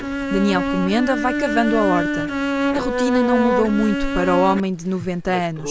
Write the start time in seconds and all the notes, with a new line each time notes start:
0.00 C#4
0.91 D4
2.28 C#4
2.77 B3
3.65 C#4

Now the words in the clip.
Daniel Comenda vai cavando a horta. A rotina não mudou muito para o homem de 90 anos.